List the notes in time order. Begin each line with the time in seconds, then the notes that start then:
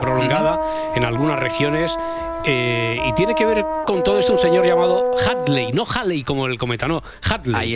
0.00 D#4
1.12 E4
2.96 D#4
3.89 B3